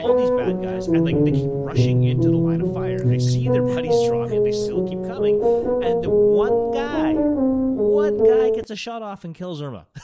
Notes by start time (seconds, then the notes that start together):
0.04 B3
0.44 F#3
0.87 E3
1.11 D3
1.29 C#3
1.75 B2
2.17 E3
2.60 F#3
3.03 B2
3.46 B3
3.87 A#3
4.29 G#3
4.74 F#3
5.17 G#3
5.41 A#3
5.64 B3
5.83 A#3
6.06 G#3
6.46 A#3
6.93 D#4
7.15 D4
7.35 C4
7.76 G#3
8.18 A3